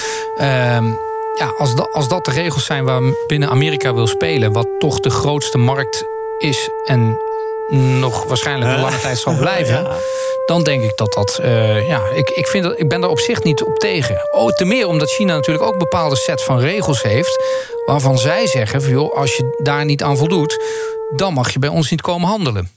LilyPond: \new Staff \with { instrumentName = "horn" } { \time 4/4 \tempo 4 = 90 a'1 | ais'4 g'2. | a'1~ | a'2 c''2~ |
c''8 b'8 c''2 ais'4 | a'4 d''4 c''2~ | c''4 cis''8 c''4 ais'8 c''4 | ais'2 a'2 | }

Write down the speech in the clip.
Ehm, ja, als, als dat de regels zijn waar binnen Amerika wil spelen, wat toch de grootste markt is en nog waarschijnlijk een lange tijd zal blijven. Ja. Dan denk ik dat dat. eh, ja, ik, ik, vind dat, ik ben daar op zich niet op tegen. Oh, te meer omdat China natuurlijk ook een bepaalde set van regels heeft. waarvan zij zeggen: van, joh, als je daar niet aan voldoet. dan mag je bij ons niet komen handelen.